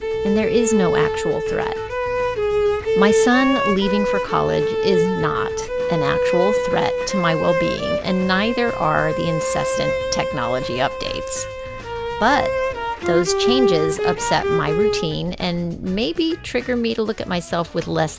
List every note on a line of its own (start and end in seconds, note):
0.00 1.89 A4
1.89 2.35 B4
2.35 2.83 G#4
2.84 3.30 A4
3.30 3.78 C#5
3.80 4.27 B4
4.28 5.67 A4
5.67 7.08 B4
7.08 7.77 C5
7.77 8.01 D5
8.04 11.82 C5
11.82 12.27 A#4
12.27 12.73 C5
12.73 12.97 A#4
13.02 13.25 F4
13.25 13.95 G4
13.97 14.16 G#4
14.16 14.40 A#4
14.41 14.64 G4
14.65 15.12 G#4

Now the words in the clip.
and there is no actual threat. My son leaving for college is not an actual threat to my well being, and neither are the incessant technology updates. But those changes upset my routine and maybe trigger me to look at myself with less